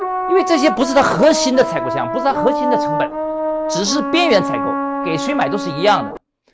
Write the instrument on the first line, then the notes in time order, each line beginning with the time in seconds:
trombone
0.00 F#4
0.79 E4
1.16 D#4
1.52 E4
2.33 D4
3.09 D#4
3.84 C#4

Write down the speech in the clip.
因为这些不是他核心的采购项，不是他核心的成本，只是边缘采购，给谁买都是一样的。